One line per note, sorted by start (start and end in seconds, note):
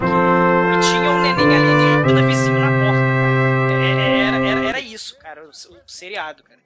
0.00 1.35 F3
0.00 0.67 C4
0.00 1.36 A4
0.00 1.36 C5
0.67 2.02 F4
1.36 2.04 D3
1.36 2.03 B4
1.36 2.03 D5
2.03 4.04 C3
2.03 4.72 G4
2.03 4.72 C5
2.03 4.72 E5
4.04 4.71 C4